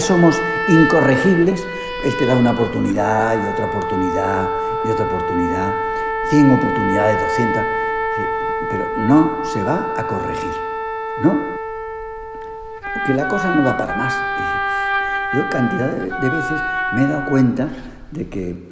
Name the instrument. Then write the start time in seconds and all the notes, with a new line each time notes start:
oboe
0.00 A4
1.47 B4
2.95 A4
12.81 G4
13.19 F#4
13.86 G4
16.09 F#4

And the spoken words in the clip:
somos incorregibles, él te da una oportunidad y otra oportunidad y otra oportunidad, 100 oportunidades, 200, pero no se va a corregir, ¿no? Porque la cosa no da para más. Yo cantidad de veces me he dado cuenta de que,